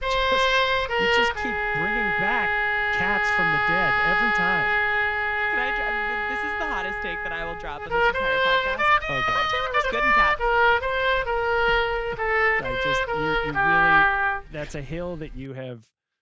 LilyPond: \new Staff \with { instrumentName = "oboe" } { \time 4/4 \tempo 4 = 133 c''2 ais'4 gis'4~ | gis'1~ | gis'1~ | gis'1~ |
gis'4. ais'8 c''4. d''8 | dis''4. d''16 c''16 d''4 ais'4 | c''4 ais'2 a'4 | c''4 ais'4 g'2 | }